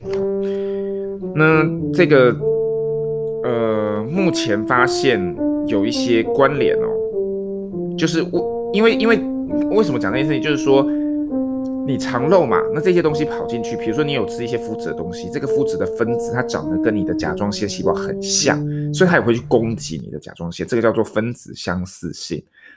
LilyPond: \new Staff \with { instrumentName = "tuba" } { \time 4/4 \tempo 4 = 101 g2 fis8 e8 d4 | a2. e'4 | f'4 d'4 c'8 ais8 a4 | g4 f4 ais4 c'4 |
d'4 dis'4 d'4 c'4~ | c'8 ais8 a4 ais2~ | ais2 a4 ais4 | dis'4 fis4 g4 d4 | }